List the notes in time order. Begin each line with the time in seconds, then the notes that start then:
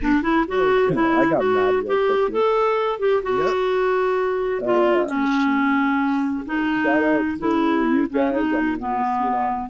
0.01 D4
0.22 E4
0.47 F#4
0.93 E4
1.36 F#4
1.86 G4
2.31 A4
2.99 G4
3.23 F#4
4.64 F4
5.06 C#4
6.45 D#4
7.38 E4
8.09 C#4
8.31 D#4
8.78 B3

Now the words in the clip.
oh god. I got mad real quickly. Yep. Uh, Anger issues. shout out to you guys. I mean, we seen on